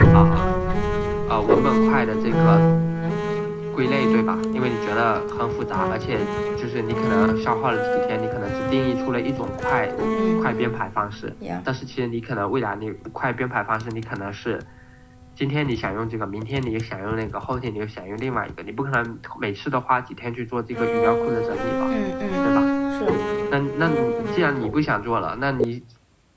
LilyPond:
\new Staff \with { instrumentName = "double bass" } { \time 4/4 \tempo 4 = 78 e8 fis8 gis4 a4 e4 | gis4 a4 gis4. fis8 | gis4 a4 b4 c'4~ | c'8 b8 a4 b2~ |
b1~ | b1~ | b2. ais4 | c'4 cis'4 gis4 ais8 gis8 | }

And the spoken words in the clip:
啊呃文本块的这个归类对吧？因为你觉得很复杂，而且就是你可能消耗了几天，你可能只定义出了一种快嗯快编排方式但是其实你可能未来你快编排方式，你可能是今天你想用这个，明天你又想用那个，后天你又想用另外一个，你不可能每次都花几天去做这个语料库的整理吧，嗯嗯，对吧？是，那那你既然你不想做了，那你